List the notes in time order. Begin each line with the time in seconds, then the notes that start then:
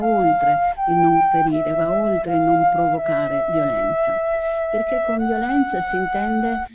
0.00 F5
0.76 G5
1.50 E5
2.25 F5
2.97 E5
5.18 F#5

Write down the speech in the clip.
oltre il non ferire, va oltre il non provocare violenza, perché con violenza si intende